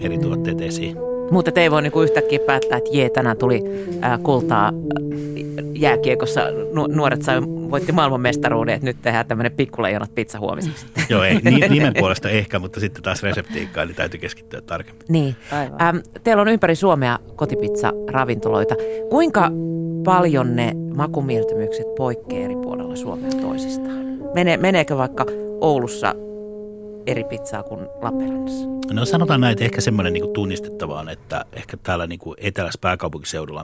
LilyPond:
\new Staff \with { instrumentName = "tuba" } { \time 4/4 \tempo 4 = 62 e4 b4 a4. g8 | f8 e8 d4 a4 d8 e8 | fis8 d8 a2.~ | a1~ |
a2 gis4 a4 | e2 a4 b4 | c'4 cis'4 gis2 | cis'4 c'4 g4 gis4 | }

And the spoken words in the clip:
eri tuotteet esiin. Mutta ei voi niinku yhtäkkiä päättää, että jee, tänään tuli ää, kultaa jääkiekossa. Nuoret sai, voitti maailmanmestaruuden, että nyt tehdään tämmöinen pikkuleijonat pizza huomiseksi. Joo, ei, nimen puolesta ehkä, mutta sitten taas reseptiikkaan, niin täytyy keskittyä tarkemmin. Niin. Ähm, teillä on ympäri Suomea kotipizza-ravintoloita. Kuinka paljon ne makumieltymykset poikkeaa eri puolella Suomea toisistaan? Mene, meneekö vaikka Oulussa eri pizzaa kuin Lappeenrannassa? No sanotaan näin, että ehkä semmoinen niin tunnistettava on, että ehkä täällä niin etelässä pääkaupunkiseudulla